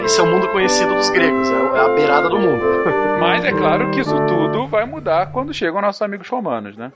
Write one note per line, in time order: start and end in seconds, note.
0.00 0.58 A3
0.00 0.57 E4
0.00 0.58 A4
0.00 0.59 C5
0.58 1.16 B3
0.58 1.16 D4
0.58 1.72 G4
0.58 1.14 D5
1.14 1.73 C4
1.14 2.30 C4
1.14 1.72 E5
1.74 2.28 A3
1.74 2.89 F4
1.74 2.32 F5
2.28 2.57 A#3
2.28 2.58 A#3
2.28 3.48 D5
2.58 2.88 A3
2.58 2.87 C4
2.87 3.16 G3
2.87 3.44 D4
2.87 3.46 A#4
3.16 3.45 F3
3.45 4.03 D#3
3.45 4.02 G3
3.45 3.76 A4
3.45 4.05 C5
3.77 4.04 G4
4.03 4.60 D3
4.03 4.62 A3
4.03 4.61 F#4
4.03 4.62 D5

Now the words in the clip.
Esse é o mundo conhecido dos gregos. É é a beirada do mundo. Mas é claro que isso tudo vai mudar quando chegam nossos amigos romanos, né?